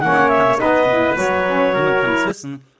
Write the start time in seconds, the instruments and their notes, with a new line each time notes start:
0.00 double bass A#3, saxophone C#4, trumpet C#5, clarinet F#5
0.28 clarinet E5
0.57 double bass B3, saxophone D#4, trumpet B4, clarinet D#5
0.90 saxophone E4
1.16 double bass F#3, saxophone F#4, clarinet C#5
1.45 saxophone C#4
1.73 saxophone F#4, trumpet A#4
2.03 saxophone E4